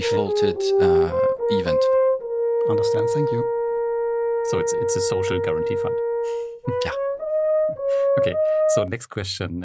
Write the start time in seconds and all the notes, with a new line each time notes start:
0.00 A#4
0.26 G#4
0.55 G4
1.09 C5
1.39 A#4
1.64 C5
2.20 A#4
6.63 B4
6.89 C#5
7.19 D#5
7.76 C#5
8.31 D#5